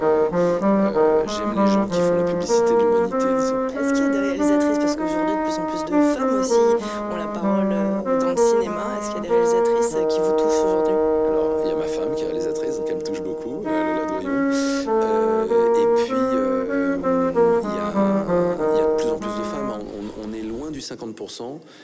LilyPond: \new Staff \with { instrumentName = "bassoon" } { \time 4/4 \tempo 4 = 97 dis8 f8 g8 dis8 gis8 g8 f4 | ais4 c'4 cis'4 d'4 | dis'4. d'8 c'8 ais8 gis4 | g4 c'8 ais8 gis4 ais4 |
dis1~ | dis2 dis'4 cis'4 | a4 ais4 c'4 cis'8 c'8 | ais8 gis8 g8 f8 dis4 gis4 | }